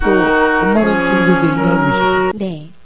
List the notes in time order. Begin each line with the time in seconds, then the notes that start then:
0.00 D#3 D#4 F#4 A#4
0.75 F3 G#4 C#5
0.82 C#4
1.56 F#3 A#4
1.95 F#4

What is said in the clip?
또 엄마는 지금도 이제 일을 하고 계시고 네.